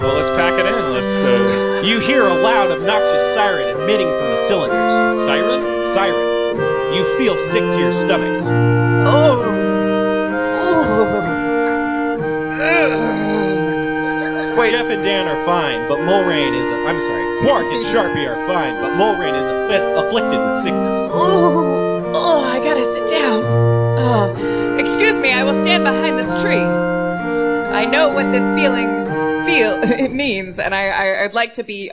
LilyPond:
<<
  \new Staff \with { instrumentName = "clarinet" } { \time 4/4 \tempo 4 = 64 e''4 d''4 c''4 d''4 | dis''4 f''8 dis''8 d''4 c''4~ | c''4 ais'4 dis''4 f''4~ | f''4 g''2.~ |
g''4 gis''8 ais''4. gis''8 g''8~ | g''4. f''8 dis''8 d''8 dis''8 d''8~ | d''2 ais'4 dis''4 | f''2. g''4 | }
  \new Staff \with { instrumentName = "horn" } { \time 4/4 c''4 b'4 c''4 d''4 | c''2 ais'2 | a'4 f'4 ais'4 c''4 | ais'1~ |
ais'1~ | ais'8 dis''8 d''8 c''8 ais'8 a'4 ais'8~ | ais'8 a'8 ais'4 f'4 ais'4 | c''4 ais'2. | }
  \new Staff \with { instrumentName = "clarinet" } { \time 4/4 g'1~ | g'4 f'2 g'4 | f'8 dis'8 d'4 dis'2 | d'4 dis'2.~ |
dis'4 f'2~ f'8 dis'8 | f'8 g'4 c'4 f'4.~ | f'2 d'4 dis'4~ | dis'4 d'8 c'8 d'4 dis'4 | }
  \new Staff \with { instrumentName = "double bass" } { \time 4/4 c'4 g4 c'4 b4 | c'8 ais8 a4 ais4 dis4 | f4 ais,4 g4 gis4 | ais4 dis2. |
dis'4 d'4. dis'8 d'8 dis'8 | d'8 c'8 ais8 a8 g8 f4 ais8~ | ais4 ais,4 gis4 g4 | f4 ais8 gis8 g4 dis4 | }
>>